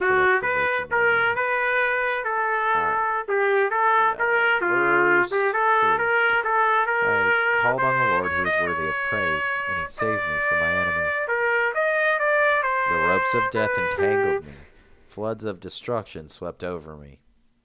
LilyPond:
\new Staff \with { instrumentName = "trumpet" } { \time 4/4 \tempo 4 = 133 fis'4 b'4 ais'4 b'4~ | b'4 a'2~ a'16 g'8.~ | g'16 a'4 ais'4 f'4. g'16~ | g'16 a'4 ais'4 a'4 ais'8.~ |
ais'4~ ais'16 c''4 cis''8 dis''8 cis''8.~ | cis''2 d''2~ | d''4 ais'4 dis''4 d''4 | c''2 b'4 g'4 | }